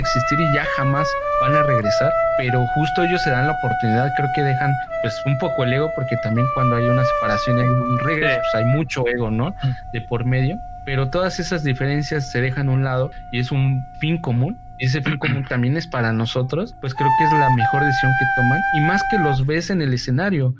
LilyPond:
\new Staff \with { instrumentName = "flute" } { \time 4/4 \tempo 4 = 99 e''4 cis''4 d''4 e''4 | fis''1 | e''2~ e''8 d''4.~ | d''4. e''4 fis''4.~ |
fis''1~ | fis''1~ | fis''1 | a''4 g''2. | }